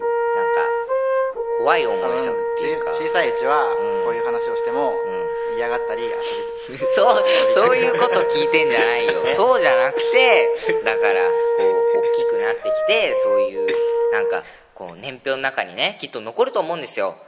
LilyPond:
\new Staff \with { instrumentName = "horn" } { \time 4/4 \tempo 4 = 133 ais'2 c''4 ais'4~ | ais'1~ | ais'1~ | ais'2. c''4~ |
c''4 ais'2.~ | ais'4 c''4 ais'4. a'8 | ais'1 | dis''4 c''4 ais'2 | }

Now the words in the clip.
なんか怖い思いしたっていうか。小さいうちはこういう話をしても嫌がったり遊び そうそういうこと聞いてんじゃないよ。そうじゃなくてだからこう大きくなってきてそういうなんかこう年表の中にねきっと残ると思うんですよ。